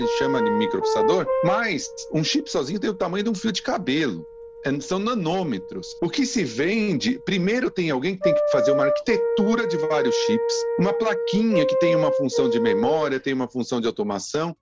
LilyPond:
\new Staff \with { instrumentName = "horn" } { \time 4/4 \tempo 4 = 146 ais'2 a'4 c''4 | ais'1~ | ais'1~ | ais'1~ |
ais'1 | d''2 ais'2~ | ais'1 | c''2 ais'2 | }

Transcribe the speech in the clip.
gente chama de microprocessador, mas um chip sozinho tem o tamanho de um fio de cabelo é, são nanômetros. O que se vende, primeiro tem alguém que tem que fazer uma arquitetura de vários chips, uma plaquinha que tem uma função de memória, tem uma função de automação.